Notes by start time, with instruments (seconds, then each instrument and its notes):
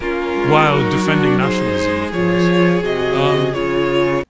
0.00 cello A#3, viola C#4, violin F4 A#4
0.34 cello G#3
0.67 cello F#3, viola D#4, violin F#4
1.05 viola D4
1.39 viola D#4, violin G#4 C5
1.78 cello G#3
2.12 cello F3, viola F4, violin C#5
2.82 cello C3, viola F#4, violin D#5
3.53 cello C#3, viola F4, violin C#5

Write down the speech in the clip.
while defending nationalism, of course. Um,